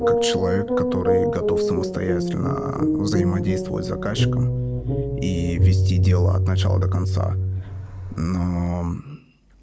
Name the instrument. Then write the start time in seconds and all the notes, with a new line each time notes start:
tuba
0.00 A#3
0.68 B3
1.04 A#3
1.39 G#3
1.74 F#3
2.06 F3
2.42 C#3
2.77 D#3
3.13 F3
3.46 F#3
4.17 B2
4.87 C#3
5.57 F#2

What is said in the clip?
как человек, который готов самостоятельно взаимодействовать с заказчиком и вести дело от начала до конца. Но